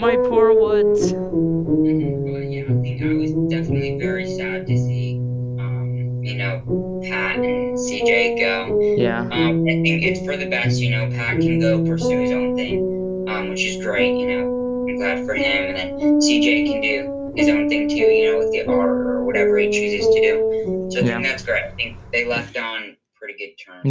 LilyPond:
\new Staff \with { instrumentName = "tuba" } { \time 4/4 \tempo 4 = 90 b8 a8 gis8 fis8 e8 dis8 cis4 | b,8 dis8 e8 cis8 fis4 b,4~ | b,2 fis4 b4 | ais4 gis8 fis8 e4 fis4 |
b,4 e4 b4 fis4~ | fis4 b2 cis'4 | d'4 cis'4 d'4 a4 | b4 gis4 a4 fis4 | }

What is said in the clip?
my poor Woods." hmm But yeah, I think I was definitely very sad to see, um, you know, Pat and CJ go. Yeah, Um, I think it's for the best. You know, Pat can go pursue his own thing, um, which is great. You know, I'm glad for him. And then CJ can do his own thing too. You know, with the art or whatever he chooses to do. So I Yeah. think that's great. I think they left on pretty good terms.